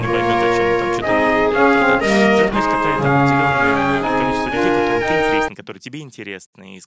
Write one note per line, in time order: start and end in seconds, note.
0.00 1.03 A#3
0.00 1.01 F4
0.00 1.03 A#4
0.00 0.99 C#5
1.01 1.53 C4
1.01 1.52 D#4
1.01 2.00 G#4
1.01 1.50 D#5
1.52 1.77 C#4
1.52 2.02 C#4
1.52 2.00 F5
1.78 2.03 C4
2.00 2.51 G3
2.00 2.51 A#3
2.00 2.49 A#4
2.00 2.50 D#5
2.51 2.99 G#3
2.51 3.01 D#4
2.51 4.51 G#4
2.51 3.03 C5
2.99 3.48 C#3
2.99 4.00 C#4
2.99 3.75 F5
3.52 4.01 C#4
3.75 4.00 G5
4.00 4.50 C4
4.00 4.49 D#4
4.00 5.00 G#5
4.50 5.00 D4
4.50 5.01 F4
4.50 5.48 A#4
5.00 5.48 D#4
5.00 5.48 G5